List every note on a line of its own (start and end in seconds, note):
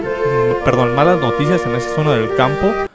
0.00 0.60 A3
0.00 2.30 F4
0.00 0.57 A4
0.00 0.59 C5
0.59 2.02 A#3
0.59 2.87 A#4
0.59 2.57 D5
2.02 2.27 A3
2.27 2.84 G3
2.27 2.87 G4
2.57 2.85 D#5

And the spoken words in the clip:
Perdón, malas noticias en esa zona del campo